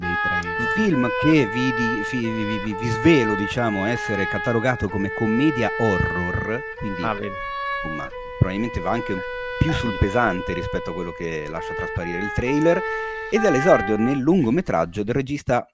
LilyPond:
\new Staff \with { instrumentName = "oboe" } { \time 4/4 \tempo 4 = 135 gis'4 a'4 b'4 a'4~ | a'4 b'4 a'2 | gis'2. a'4~ | a'2.~ a'16 b'8.~ |
b'16 cis''2 b'4.~ b'16~ | b'1~ | b'2 a'4 gis'4 | a'2 g'2 | }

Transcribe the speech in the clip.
dei trailer. Un film che vi, di, vi, vi, vi, svelo, diciamo, essere catalogato come commedia horror, quindi ah, insomma, probabilmente va anche più Bello. sul pesante rispetto a quello che lascia trasparire il trailer ed è l'esordio nel lungometraggio del regista